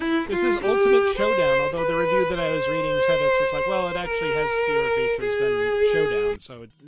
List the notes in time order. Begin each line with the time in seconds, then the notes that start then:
0.00 E4
0.31 F4
0.61 G4
1.15 C5
1.76 B4
2.33 C5
4.03 A#4
5.19 G#4